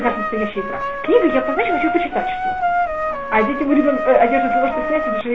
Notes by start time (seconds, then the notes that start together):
0.00 D#5
0.54 C#5
1.04 D#5
1.56 F5
2.09 F#5
2.61 F5
2.86 D#5
3.13 C#5
3.66 D#5
4.19 F5
4.70 D#5